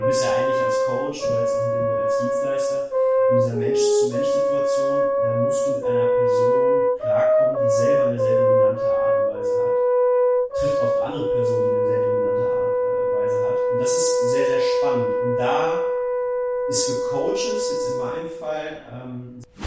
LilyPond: \new Staff \with { instrumentName = "horn" } { \time 4/4 \tempo 4 = 103 c''2 cis''2~ | cis''4 c''4 gis'4 cis''4~ | cis''2 b'2 | dis''4 cis''4 c''4 cis''4 |
b'2 cis''4 b'4~ | b'1~ | b'1~ | b'1 | }